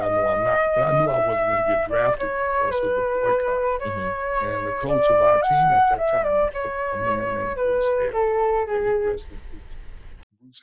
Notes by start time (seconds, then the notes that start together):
0.00 D#5
1.06 E5
1.89 D5
2.18 C#5
2.71 B4
3.79 C#5
4.87 D5
5.42 F#5
5.97 E5
6.23 D5
6.53 C#5
7.56 B4
8.12 A4
8.66 G#4